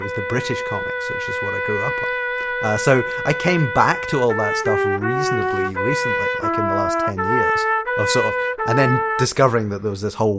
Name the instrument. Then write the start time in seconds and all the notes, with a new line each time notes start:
trumpet
0.00 B4
4.29 A4
4.65 G4
5.01 F#4
5.75 B4
6.42 E4
7.17 A4
7.85 B4
8.58 A4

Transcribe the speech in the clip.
was the British comics, which is what I grew up on. Uh, so I came back to all that stuff reasonably recently, like in the last ten years, of sort of, and then discovering that there was this whole